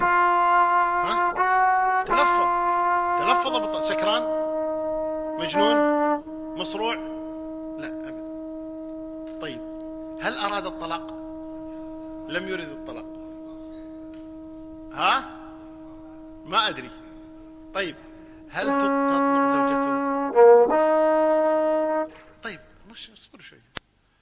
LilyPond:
\new Staff \with { instrumentName = "trombone" } { \time 4/4 \tempo 4 = 87 f'2 fis'4 f'4~ | f'4 dis'2. | d'4 dis'2.~ | dis'1~ |
dis'1~ | dis'1~ | dis'2. cis'4~ | cis'4. ais8 dis'2 | }